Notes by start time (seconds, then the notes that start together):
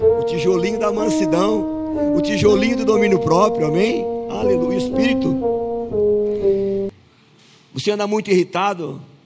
0.00 A#3
0.97 D#4
1.95 D4
2.46 C4
2.92 A#3
4.41 B3
4.92 C4
5.41 A#3
5.90 G#3
6.41 G3